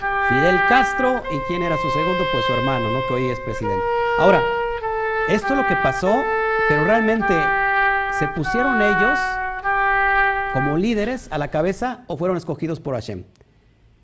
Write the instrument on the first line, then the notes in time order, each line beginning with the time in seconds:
oboe
0.00 G4
1.23 C5
3.62 A#4
4.81 A4
5.42 G4
6.05 A4
7.19 G4
8.43 F#4
9.62 G4